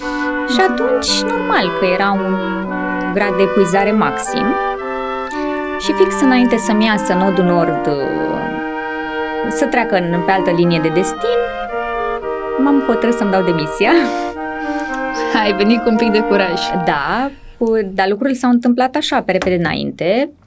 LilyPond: <<
  \new Staff \with { instrumentName = "flute" } { \time 4/4 \tempo 4 = 113 b'4 d''4 b'4 cis''4~ | cis''4 b'4 d''4 e''8 fis''8 | g''4 a''2 ais''8 a''8 | ais''4 a''8. g''16 f''4 g''4~ |
g''2. ais''4 | gis''8 g''8 f''2 dis''4~ | dis''2 f''4 g''4~ | g''4 f''2 g''4 | }
  \new Staff \with { instrumentName = "oboe" } { \time 4/4 fis'2 b'2 | ais'4 fis'4 b'4. c''8 | d''4 e''4 d''2~ | d''4 c''4. ais'4.~ |
ais'1 | dis''2 d''4 ais'4~ | ais'1 | c''2 ais'2 | }
  \new Staff \with { instrumentName = "clarinet" } { \time 4/4 d'4 b8 cis'8 d'4 g'4 | fis'8 e'8 d'4 fis'4 a'4 | g'2 fis'4 g'4~ | g'8 f'8 dis'4 f'4 dis'4~ |
dis'2. g'8 f'8 | dis'4 c''4 ais'8 gis'8 g'4~ | g'2 f'4 dis'4~ | dis'2 d'4 ais4 | }
  \new Staff \with { instrumentName = "bassoon" } { \time 4/4 b4. a8 g8 fis8 e4 | fis4 b,4 b4 a4 | b4 c'4 d'4 g4~ | g4 c'4 d'4 dis'4~ |
dis'4 dis2 dis'8 d'8 | c'8 ais8 gis4 ais4 dis4~ | dis2 d'4 dis'8 d'8 | c'8 ais8 gis4 ais4 dis4 | }
>>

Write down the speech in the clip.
și uh-huh. atunci normal că era un uh, grad de epuizare maxim și fix înainte să-mi iasă nodul nord uh, să treacă în, pe altă linie de destin, m-am hotărât să-mi dau demisia. Ai venit cu un pic de curaj. Da, dar lucrurile s-au întâmplat așa, pe repede înainte.